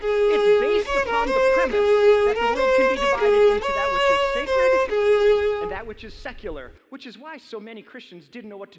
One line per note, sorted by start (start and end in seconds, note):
0.00 0.85 G#4
0.85 1.05 C#5
1.05 1.26 A#4
1.26 1.69 C5
1.71 2.35 G#4
2.35 2.56 A#4
2.56 2.96 C5
2.96 3.17 C#5
3.19 3.61 G#4
3.61 4.46 C#5
4.46 4.88 C5
4.89 5.74 G#4